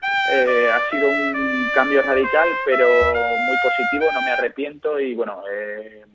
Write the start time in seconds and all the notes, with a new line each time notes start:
0.01 G5
0.46 D5
0.90 E5
1.33 D5
2.23 C5
2.70 E5
3.13 F5
4.00 G5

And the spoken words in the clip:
Eh, ha sido un cambio radical, pero muy positivo, no me arrepiento y bueno, eh,